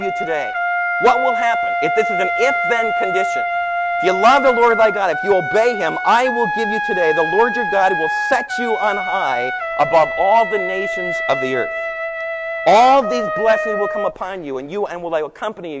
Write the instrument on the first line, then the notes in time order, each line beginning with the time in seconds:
trumpet
0.00 F5
0.26 F#5
0.54 F5
5.10 F#5
6.23 G#5
8.49 F#5
9.60 E5
13.01 D#5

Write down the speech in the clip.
you today, what will happen? If this is an if-then condition. If you love the Lord thy God, if you obey him, I will give you today, the Lord your God will set you on high above all the nations of the earth. All these blessings will come upon you and you and will accompany